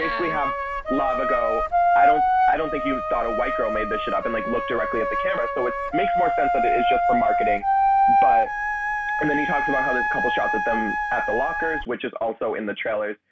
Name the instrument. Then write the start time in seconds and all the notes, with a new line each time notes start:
flute
0.00 C#5
0.84 D#5
1.71 F5
2.13 F#5
2.55 D#5
4.21 C#5
5.90 F5
7.61 G5
8.44 G#5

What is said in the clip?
basically have Lava go. I don't I don't think you thought a white girl made this shit up and like looked directly at the camera. So it makes more sense that it is just for marketing. But and then he talks about how there's a couple shots of them at the lockers, which is also in the trailers.